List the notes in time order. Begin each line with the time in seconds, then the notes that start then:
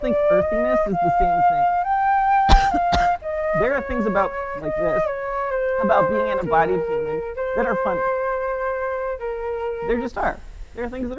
0.00 D5
0.41 D#5
0.92 F5
1.83 G5
2.70 F5
3.21 D#5
3.68 C#5
4.62 D#5
5.06 C#5
5.51 C5
6.45 A#4
7.36 C5
9.18 A#4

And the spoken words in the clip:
think earthiness is the same thing. there are things about, like this, about being an embodied human that are funny. There just are. There are things that